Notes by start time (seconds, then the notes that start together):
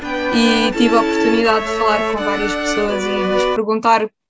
0.00 B3 D4 B4 G5
0.71 C#4 E4 A4 A5
1.44 A3 A4 C#5 E5
2.17 D4 D5 F#5
2.87 B3 F#4 B4 D5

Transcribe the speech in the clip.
e tive a oportunidade de falar com várias pessoas e lhes perguntar o